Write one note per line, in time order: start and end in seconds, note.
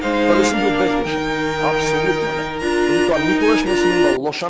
0.00 0.53 G#3
0.00 0.52 D#4
0.00 0.52 C5
0.00 1.03 F5
0.52 1.05 A#3
0.52 1.04 D4
0.52 4.17 A#4
1.03 2.61 D#3
1.03 2.61 D#4
1.03 2.59 G5
2.59 3.11 D4
2.59 3.13 F4
2.59 3.11 A#5
3.11 3.63 D#4
3.11 3.65 D#4
3.11 3.39 G5
3.40 3.65 G#5
3.65 4.17 D4
3.65 4.17 F4
3.65 4.17 A#5